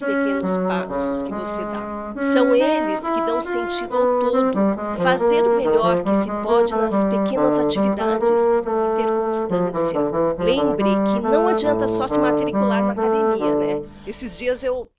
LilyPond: \new Staff \with { instrumentName = "bassoon" } { \time 4/4 \tempo 4 = 139 cis'4 fis4 cis4 gis4~ | gis4 cis'4 dis'4 e'4 | f'4 b4 c'8 g8 gis8 f8 | ais4 dis8 f8 g8 gis8 ais8 a8 |
g4 d4 g8 a8 ais4 | a2 f8 e8 d8 e8 | f8 d8 g4 a4 a,4 | d4 g4 a4 d4 | }